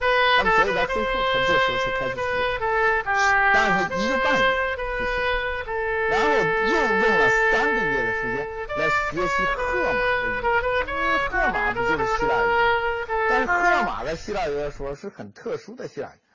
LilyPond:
\new Staff \with { instrumentName = "oboe" } { \time 4/4 \tempo 4 = 138 b'4 a'8 b'8 c''2~ | c''4 b'4 a'4 g'4~ | g'4 c''2 b'4~ | b'4 a'2.~ |
a'1 | d''4 cis''4 b'2 | ais'8 b'8 cis''4 fis'8 gis'8 ais'8 a'8 | ais'2 a'4 f'4 | }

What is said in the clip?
那么所以到最后他这时候才开始学，但是他一个半月就学会了。然后又用了三个月的时间来学习荷马的语言。嗯，荷马不就是希腊语吗？但是荷马的希腊语来说是很特殊的希腊语，